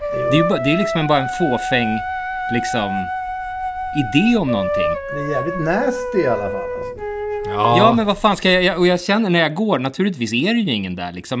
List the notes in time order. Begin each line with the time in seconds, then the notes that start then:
0.00 D5
0.50 E5
0.99 F#5
4.46 D5
4.94 C#5
5.70 B4
6.96 G#4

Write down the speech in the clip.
Det är ju bara, det är liksom en, bara en fåfäng, liksom, idé om någonting. Det är jävligt nasty i alla fall. Alltså. Ja, men vad fan ska jag, jag... Och jag känner när jag går, naturligtvis är det ju ingen där liksom.